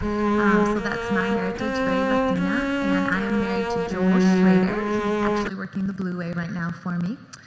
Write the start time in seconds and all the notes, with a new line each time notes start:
0.01 G#3
0.77 A#3
1.59 C4
2.37 C#4
3.13 A#3
3.90 F#3
4.67 G#3